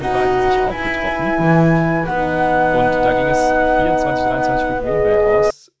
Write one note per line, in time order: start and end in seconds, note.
0.00 0.69 D#4
0.00 0.69 F#4
0.00 5.50 B4
0.00 0.70 F#5
0.69 2.07 E4
0.69 1.38 E4
0.69 2.05 G#5
1.38 2.07 E3
2.05 5.50 B3
2.05 4.83 D#4
2.05 4.81 F#5
4.83 5.50 G#4
4.83 5.50 D#5